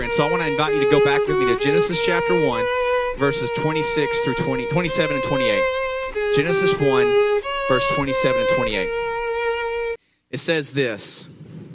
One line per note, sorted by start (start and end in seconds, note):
0.01 0.64 A#4
0.65 1.27 G#4
1.27 1.58 F#4
1.58 1.89 G#4
1.90 2.51 A#4
2.51 3.14 B4
3.18 4.86 A#4
4.86 6.12 C5
6.13 6.45 G#4
6.47 6.78 G4
6.79 7.42 G#4
7.42 8.05 C#5
8.06 8.69 C5
8.70 9.96 A#4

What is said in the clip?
And so I want to invite you to go back with me to Genesis chapter 1 verses 26 through 20 27 and 28. Genesis 1 verse 27 and 28. It says this